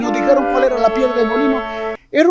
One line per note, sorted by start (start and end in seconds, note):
0.00 0.66 D4
0.00 0.34 F4
0.00 0.35 A4
0.00 0.64 F5
0.36 0.69 G4
0.36 0.66 B4
0.64 1.95 A3
0.64 1.95 C#5
0.64 1.95 E5
0.72 1.95 A4